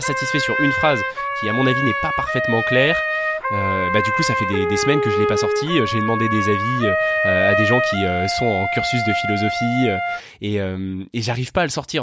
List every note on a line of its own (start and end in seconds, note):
0.02 1.15 C5
1.15 2.26 C#5
2.26 3.39 D#5
3.43 4.53 C5
4.53 5.66 G#4
5.68 6.79 C#5
6.79 7.92 D#5
7.93 10.19 F5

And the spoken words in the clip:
satisfait sur une phrase qui, à mon avis, n'est pas parfaitement claire. Euh, bah, du coup, ça fait des, des semaines que je l'ai pas sorti. Euh, J'ai demandé des avis euh, à des gens qui euh, sont en cursus de philosophie euh, et, euh, et j'arrive pas à le sortir.